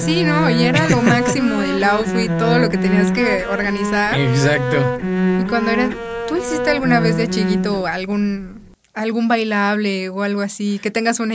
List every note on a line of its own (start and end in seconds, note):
0.00 0.91 E3
0.92 1.38 B3
1.38 1.81 C#4
1.81 2.04 G#3
2.04 2.26 F#3
2.26 2.71 E3
2.72 3.16 F#3
3.16 3.38 B3
3.40 3.63 A#3
3.64 4.10 G#3
4.10 4.53 A#3
4.53 4.99 B3
5.01 5.46 F#3
5.46 5.91 G#3
5.92 6.36 A#3
6.36 6.82 B3
6.83 7.26 E3
7.26 7.72 F#3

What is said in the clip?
Sí, no, y era lo máximo, el outfit, todo lo que tenías que organizar. Exacto. Y cuando eres, ¿tú hiciste alguna vez de chiquito algún algún bailable o algo así que tengas una